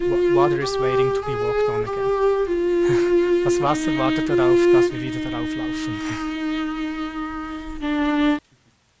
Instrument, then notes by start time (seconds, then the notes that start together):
viola
0.00 F4
0.61 G4
1.22 G#4
1.86 G4
2.47 F4
3.66 D#4
4.29 F4
4.89 D#4
7.81 D4